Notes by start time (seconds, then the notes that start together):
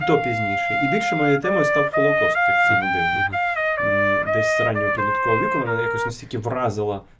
0.00 F5
1.43 D5
1.92 D#5
2.35 F5
2.81 G5
3.32 F5
3.55 D#5
3.77 D5
4.25 D#5
4.74 D5
4.97 C5
5.66 A#4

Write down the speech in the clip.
то пізніше. І більше моєю темою став Холокост, як це не дивно. Десь з раннього підліткового віку мене якось настільки вразило,